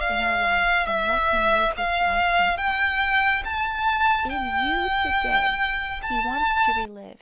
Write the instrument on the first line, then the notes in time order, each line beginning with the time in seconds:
violin
0.00 F5
0.86 E5
1.76 F5
2.57 G5
3.44 A5
4.29 G5
6.02 A5